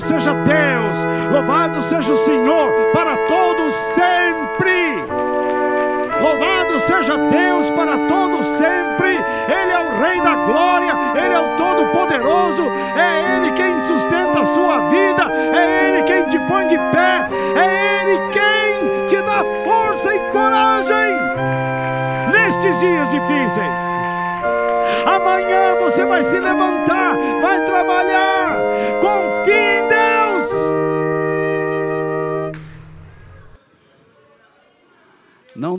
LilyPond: <<
  \new Staff \with { instrumentName = "trumpet" } { \time 4/4 \tempo 4 = 59 b'2 cis''2~ | cis''4 d''4 e''4 fis''4~ | fis''8 g''8 a''2 g''4 | ais''4 a''2 g''4 |
gis''4 ais''4 gis''2 | g''8 f''8 g''4 a''2 | f''2 gis''4 g''4 | f''2 dis''2 | }
  \new Staff \with { instrumentName = "horn" } { \time 4/4 gis'2 a'2~ | a'4 fis'4 a'2~ | a'2 d''2~ | d''4 dis''4 d''4 ais'4 |
dis''4 cis''4 c''2~ | c''1 | d''2 dis''8 ais'4. | c''4 ais'2. | }
  \new Staff \with { instrumentName = "trombone" } { \time 4/4 e'1~ | e'4 d'4 e'4 d'4~ | d'4 e'4 f'4 d'4 | g'2 f'4 dis'4~ |
dis'8 f'8 g'2 f'4~ | f'4 e'4 f'2~ | f'4 ais'4 f'4 dis'4~ | dis'4 d'4 g'2 | }
  \new Staff \with { instrumentName = "tuba" } { \time 4/4 e2 a2~ | a4 b4 cis'4 d'4~ | d'4 cis'4 d'4 ais8 a8 | g4 c'4 d'4 dis'8 d'8 |
c'4 g4 gis8 g8 gis8 ais8 | c'4 c4 f2 | ais4. c'8 d'4 dis'4 | gis4 ais4 dis2 | }
>>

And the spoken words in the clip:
seja Deus, louvado seja o Senhor para todos sempre. Louvado seja Deus para todos sempre. Ele é o Rei da glória, Ele é o Todo-Poderoso, é Ele quem sustenta a sua vida, é Ele quem te põe de pé, é Ele quem te dá força e coragem nestes dias difíceis. Amanhã você vai se levantar, vai trabalhar. Confie em Deus. Não